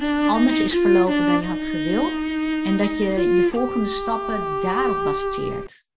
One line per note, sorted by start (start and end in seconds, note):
0.00 0.33 D4
0.33 0.69 D#4
0.72 1.07 F4
1.07 1.42 D4
1.42 3.15 D#4
3.15 3.51 F4
3.55 5.67 G4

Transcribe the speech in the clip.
anders is verlopen dan je had gewild. En dat je je volgende stappen daarop baseert.